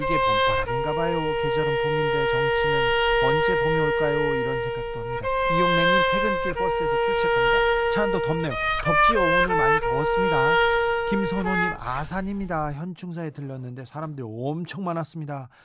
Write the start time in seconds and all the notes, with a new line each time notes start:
0.00 C5
0.66 A#4
5.22 C5
6.55 A#4
8.50 D#5
8.84 D5
9.14 C5
9.48 A4
9.81 A#4
11.44 G#4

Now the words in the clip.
이게 봄바람인가 봐요. 계절은 봄인데 정치는 언제 봄이 올까요? 이런 생각도 합니다. 이용래님, 퇴근길 버스에서 출첵합니다. 차 안도 덥네요. 덥지요. 오늘 많이 더웠습니다. 김선호님, 아산입니다. 현충사에 들렸는데 사람들이 엄청 많았습니다.